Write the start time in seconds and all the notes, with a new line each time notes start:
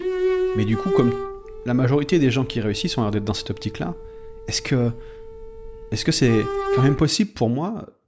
0.00 F#4
0.72 G4
1.38 A4
6.27 G4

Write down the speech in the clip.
Mais du coup, comme la majorité des gens qui réussissent ont l'air d'être dans cette optique-là, est-ce que, est-ce que c'est quand même possible pour moi,